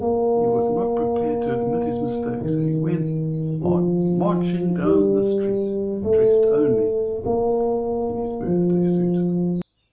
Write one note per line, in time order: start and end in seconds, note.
0.00 2.40 A#3
2.41 3.61 D#3
3.63 4.83 F3
4.83 6.03 G3
6.03 7.23 A3
7.25 8.45 A#3
8.45 9.62 F3